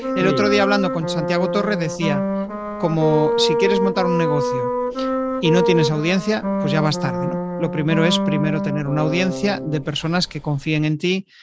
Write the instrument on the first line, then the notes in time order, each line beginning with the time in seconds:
bassoon
0.00 C4
0.99 F3
1.99 G3
2.47 G#3
2.99 A#3
3.93 B3
4.93 C4
5.42 A#3
5.90 G#3
6.41 G3
6.89 F3
7.87 G3
8.83 C3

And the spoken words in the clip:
El otro día hablando con Santiago Torre decía, como si quieres montar un negocio y no tienes audiencia, pues ya vas tarde, ¿no? Lo primero es primero tener una audiencia de personas que confíen en ti